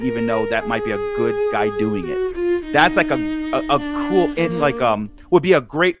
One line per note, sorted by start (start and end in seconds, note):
0.00 0.58 A#4
0.58 2.03 G#4
2.03 2.32 F#4
2.35 2.62 F4
2.62 3.77 D#4
3.77 4.36 D4
4.36 4.95 A#3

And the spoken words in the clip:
even though that might be a good guy doing it. That's like a a, a cool, in, Hmm. like um, would be a great